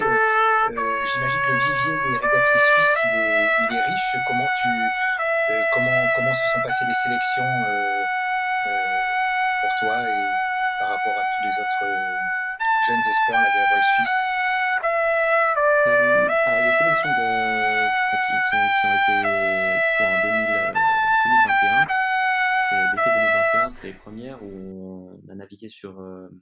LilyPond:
\new Staff \with { instrumentName = "trumpet" } { \time 4/4 \tempo 4 = 81 a'4 cis''2 d''4 | e''4 fis''2 e''4~ | e''4 fis''2.~ | fis''1~ |
fis''4 a''4 g''4 fis''4 | e''4 d''4 e''4 fis''4~ | fis''4 g''4 e''2 | a''4 g''8 fis''4. e''4 | }